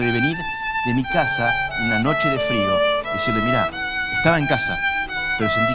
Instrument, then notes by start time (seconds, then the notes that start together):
violin
0.00 G5
0.32 A5
1.03 G5
1.70 F#5
2.05 E5
2.36 D5
3.04 E5
3.71 F#5
4.39 G5
5.08 F#5
5.40 E5